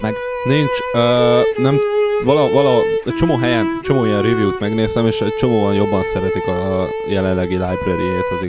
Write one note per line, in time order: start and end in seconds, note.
0.00 1.15 B4
1.17 1.55 A4
1.55 2.26 G#4
2.26 3.03 A4
3.08 3.84 E4
3.84 4.60 F#4
4.62 7.68 A4
7.68 8.44 B4